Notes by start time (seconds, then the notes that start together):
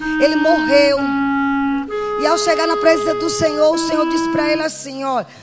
0.00 D#4
0.93 C#4
1.87 G#4
3.69 E4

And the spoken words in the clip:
ele morreu. E ao chegar na presença do Senhor, o Senhor disse para ele assim: ó,